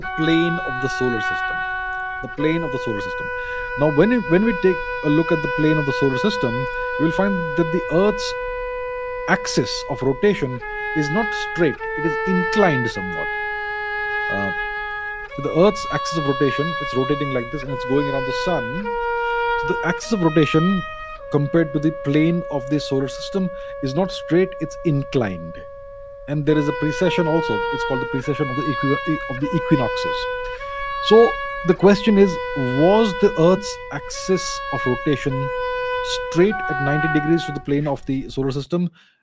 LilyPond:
\new Staff \with { instrumentName = "oboe" } { \time 4/4 \tempo 4 = 51 fis'2 b'2~ | b'1~ | b'4 gis'4 a'4 gis'4~ | gis'4 cis''2 b'4 |
ais'4 dis''4 cis''2~ | cis''2~ cis''8 b'8 ais'4 | cis''4 b'4 cis''4 b'4~ | b'4 cis''4 b'4 fis'4 | }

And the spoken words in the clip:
plane of the solar system the plane of the solar system. Now when when we take a look at the plane of the solar system you will find that the earth's axis of rotation is not straight, it is inclined somewhat. Uh, so the Earth's axis of rotation, it's rotating like this and it's going around the sun. So the axis of rotation compared to the plane of the solar system is not straight, it's inclined. And there is a precession also. It's called the precession of the equi- of the equinoxes. So the question is was the earth's axis of rotation straight at 90 degrees to the plane of the solar system